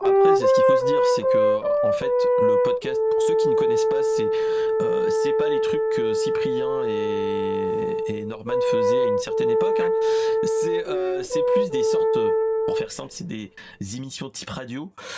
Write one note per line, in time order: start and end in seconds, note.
0.01 0.40 G4
0.40 0.80 C5
0.80 1.20 B4
1.21 1.61 C5
1.61 2.00 D5
2.00 2.81 B4
2.82 8.46 A4
8.46 9.26 B4
9.26 10.86 A4
10.86 11.26 F#4
11.30 11.69 B4
11.69 12.90 A4